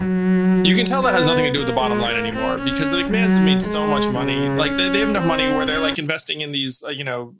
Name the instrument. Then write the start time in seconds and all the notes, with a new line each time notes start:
cello
0.00 F#3
1.04 B3
1.58 A#3
1.80 G#3
2.07 A#3
2.33 C4
2.57 C#4
3.11 F#3
3.63 G#3
4.14 C#3
4.64 C#4
5.17 C4
5.70 C#4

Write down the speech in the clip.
you can tell that has nothing to do with the bottom line anymore because the McMahons have made so much money. Like they, they have enough money where they're like investing in these, uh, you know,